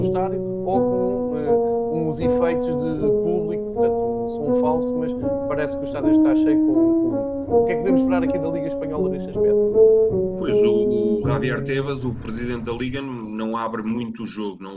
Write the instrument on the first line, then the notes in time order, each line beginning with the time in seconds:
tuba
0.00 F#3
0.72 B3
1.46 A#3
2.21 B3
3.00 G#3
3.75 A#3
4.46 B3
5.22 C#4
6.02 D#4
6.73 E4
7.10 C#4
7.50 A#3
7.87 C4
8.25 C#4
8.97 F#3
9.34 G#3
9.73 A3
10.11 F#3
10.47 G#3
11.23 C#3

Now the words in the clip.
estádio ou com uh, uns efeitos de público, portanto um som falso, mas parece que o estádio está cheio com o público. O que é que devemos esperar aqui da Liga Espanhola neste aspecto? Pois, o, o Javier Tebas, o presidente da Liga, não abre muito o jogo, não